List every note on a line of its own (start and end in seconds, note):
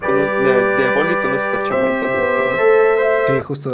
0.01 1.72 G3
0.01 2.57 G4
0.01 1.70 B4
0.01 1.70 D5
1.70 2.15 C4
1.70 2.98 C5
1.70 3.41 E5
2.16 2.59 B3
2.57 3.42 A3
2.57 2.97 A4
2.97 3.40 C5
2.97 3.42 E5